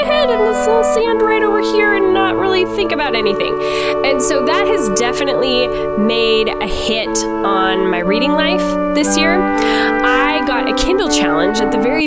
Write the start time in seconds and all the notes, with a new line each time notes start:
0.00 G#3 B3 B4 E5
0.52 D5
1.01 A3 E4 A4 C#5
2.03 A2
2.79 D5
3.00 D3 F#4
7.02 A3 E4 C#5
8.01 F#3 D4 D5
9.00 G3 G4 B4
9.52 A3
10.00 B3
10.51 C4
11.02 D4 F#4 A4
11.54 D3 C4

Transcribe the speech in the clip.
head in this little sand right over here and not really think about anything. And so that has definitely made a hit on my reading life this year. I got a Kindle challenge at the very